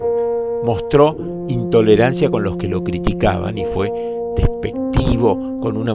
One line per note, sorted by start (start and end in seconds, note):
0.00 1.16 A#3
1.18 3.53 F3
3.56 4.72 A#3
4.72 5.86 C4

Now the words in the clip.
Mostró intolerancia con los que lo criticaban y fue despectivo con una